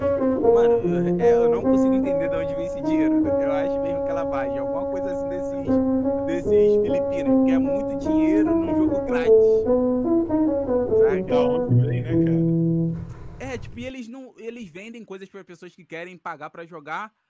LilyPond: \new Staff \with { instrumentName = "tuba" } { \time 4/4 \tempo 4 = 149 cis'8 c'8 ais4 f4 ais4 | c'4 cis'2 dis'4 | cis'1~ | cis'2 c'4 cis'4 |
gis4 cis'4 c'4 cis'4 | dis'4 e'8 dis'8 cis'8 b8 a4 | b4 e'8 dis'8 cis'8 b8 a8 fis8 | b4 b,4 e2 | }